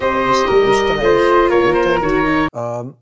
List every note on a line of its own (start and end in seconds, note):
0.00 0.48 C4
0.00 0.99 G4
0.00 0.47 C5
0.00 1.50 D#5
0.47 0.99 G3
0.47 0.97 A#4
0.99 1.49 A3
0.99 2.02 F4
0.99 1.49 C5
1.49 1.99 A#3
1.49 2.49 A#4
1.49 1.73 C#5
1.73 1.98 C5
2.01 2.49 D#3
2.01 2.24 F#4
2.01 2.49 C#5
2.24 2.49 D#4